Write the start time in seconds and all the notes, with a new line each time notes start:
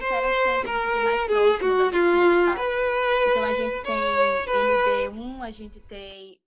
0.00 C5
0.66 A#4
1.28 G#4
1.61 F#4
1.92 F4
2.56 B4
3.84 C#5
4.46 B4